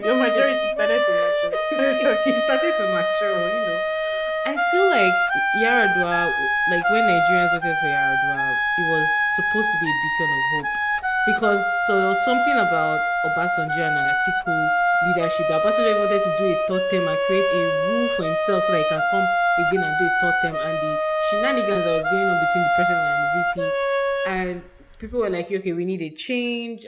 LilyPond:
\new Staff \with { instrumentName = "clarinet" } { \time 4/4 \tempo 4 = 79 dis''4 d''4 dis''2~ | dis''2 f''4 g''4 | gis''4 f''4 g''4 gis''4~ | gis''4 ais''4 gis''8 fis''8 f''4~ |
f''2 fis''4 f''4 | dis''2 cis''2 | dis''4 f''4 fis''4 dis''4~ | dis''4 f''2 cis''4 | }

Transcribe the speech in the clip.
Your maturity started to mature. it started to mature, you know. I feel like Yaradua, like when Nigerians voted for Yaradua, it was supposed to be a beacon of hope because so there was something about Obasanjo and Atiku leadership that Obasanjo wanted to do a third term and create a rule for himself so that he can come again and do a third term. And the shenanigans that was going on between the president and the VP and people were like, okay, we need a change.